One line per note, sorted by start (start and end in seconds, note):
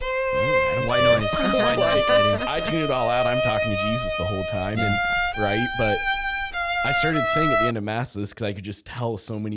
0.00 0.89 C5
0.89 1.18 D5
1.20 1.77 D#5
1.77 2.36 D5
2.38 4.76 D#5
4.76 5.33 F5
5.33 6.52 G5
6.53 7.12 F5
7.13 7.71 E5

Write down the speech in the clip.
oh, I don't White care. noise. White noise, lady. I tune it all out. I'm talking to Jesus the whole time, and right. But I started saying at the end of masses because I could just tell so many